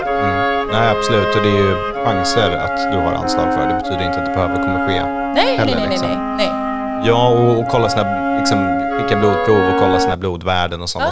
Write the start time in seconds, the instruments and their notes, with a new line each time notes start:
0.00 bassoon C#3, clarinet G#4, oboe C#5, flute F5
0.66 bassoon G#3, oboe C5, flute D#5
1.92 bassoon C#3, oboe C#5, flute F5
2.55 bassoon C#4, clarinet C#4, oboe G#4
3.19 bassoon C4, clarinet D#4, flute F#5
3.81 bassoon C#4, clarinet C#4, flute F5
4.47 bassoon C#3
5.69 bassoon G#3, clarinet C4, flute D#5
7.59 clarinet C#4, bassoon C#4, flute F5
8.87 clarinet G#4, oboe C#5
9.19 bassoon B3
9.49 bassoon A#3, clarinet C#4, flute F#5